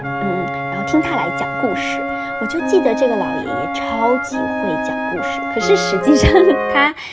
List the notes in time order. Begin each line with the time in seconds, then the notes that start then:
0.00 C#3 C#4 G#4 F5
1.73 C#4
2.58 C4 D#4 G#5
3.45 C#4 F5
4.29 C4 D#4 G#5
5.15 C#4 F5
5.59 F3 G#4 C#5
6.00 G#3 C5 D#5
6.46 F#4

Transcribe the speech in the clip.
嗯，然后听他来讲故事。我就记得这个老爷爷超级会讲故事，可是实际上他